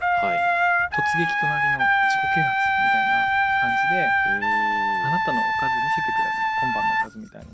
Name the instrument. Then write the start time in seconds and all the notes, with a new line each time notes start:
trumpet
0.00 F5
0.91 G#5
1.78 G5
4.40 A5